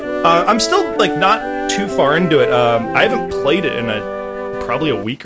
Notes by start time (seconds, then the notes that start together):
0.00 B3 D4 F#4 D5
0.46 C#4 E4 A4 E5
0.93 D4 F#5
1.40 B3 G4 G5
1.86 C4 E5
2.33 A3 A4
2.58 F5
2.81 E3 G4 G5
3.05 F3
3.28 G3 B3 D5
4.82 F4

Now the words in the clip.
Uh, I'm still like not too far into it. Um, I haven't played it in a probably a week